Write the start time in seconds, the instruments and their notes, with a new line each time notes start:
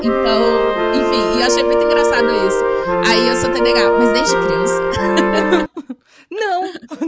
0.00 clarinet G4, oboe C5, flute D#5
0.06 bassoon C4
0.37 bassoon A#3
0.74 bassoon A3, clarinet F4
1.44 bassoon A#3, oboe A#4, flute D5
2.14 bassoon D#3, clarinet G4, flute C5
2.84 bassoon F3, clarinet F4, oboe A4
3.57 bassoon A#3, oboe A#4, flute D5
3.91 flute D#5
4.25 bassoon F3, clarinet G4, flute C5
4.94 bassoon G3, clarinet F4, oboe A4
5.31 clarinet D#4